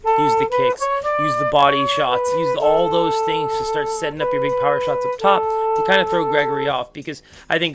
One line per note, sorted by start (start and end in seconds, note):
0.03 0.49 A4
0.49 0.75 B4
0.78 1.02 C#5
1.02 1.54 D5
1.55 2.06 C#5
2.08 2.58 B4
2.58 4.14 A4
4.18 5.18 B4
5.18 6.71 A4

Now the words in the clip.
use the kicks, use the body shots, use all those things to start setting up your big power shots up top to kind of throw Gregory off because I think